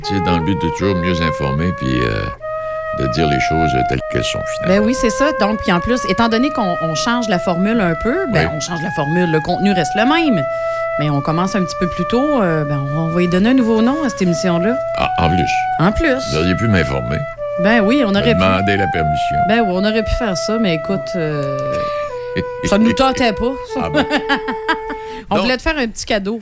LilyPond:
\new Staff \with { instrumentName = "flute" } { \time 4/4 \tempo 4 = 76 gis'8 ais'8 c''4 cis''4 dis''4 | f''4 dis''4 c''4 cis''4 | dis''4 e''2 gis''4 | fis''4 e''4 d''2~ |
d''4 cis''4 e''4 fis''4 | e''2 d''4 e''8 f''16 g''16 | f''4 e''2 d''4 | b'2 a'2 | }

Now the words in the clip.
tu sais, dans le but de toujours mieux informer puis euh, de dire les choses telles qu'elles sont, finalement. Ben oui, c'est ça. Donc, puis en plus, étant donné qu'on on change la formule un peu, ben Oui. on change la formule. Le contenu reste le même. Mais on commence un petit peu plus tôt. euh, ben, on va lui donner un nouveau nom à cette émission-là. Ah, en plus, En plus. vous auriez pu m'informer, Ben oui, on aurait pu. demander la permission. Ben oui, on aurait pu faire ça, mais écoute, euh, ça ne nous tentait pas. Ah bon? on Donc- voulait te faire un petit cadeau.